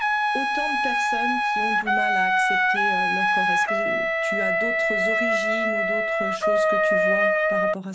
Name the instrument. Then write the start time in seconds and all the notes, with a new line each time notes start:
trumpet
0.00 G#5
1.86 F#5
2.75 G#5
3.67 E5
6.41 D#5